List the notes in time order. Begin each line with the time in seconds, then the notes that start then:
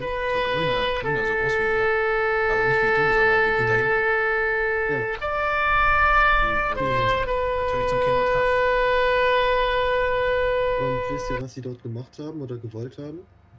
0.00 B4
1.03 A4
5.21 D5
6.75 C5
7.26 B4